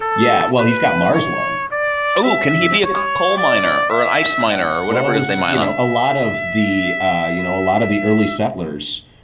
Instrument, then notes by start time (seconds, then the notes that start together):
trumpet
0.00 A4
0.58 B4
1.13 C#5
1.70 D5
2.23 E5
2.83 C#5
3.36 D5
3.90 E5
4.49 F#5
5.60 E5